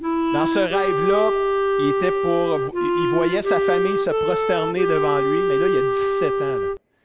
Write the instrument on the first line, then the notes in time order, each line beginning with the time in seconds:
clarinet
0.00 E4
0.69 G4
2.72 F4
3.42 G4
4.08 A4
4.76 G4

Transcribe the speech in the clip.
dans ce rêve-là, il voyait sa famille se prosterner devant lui, mais là, il y a 17 ans. Là.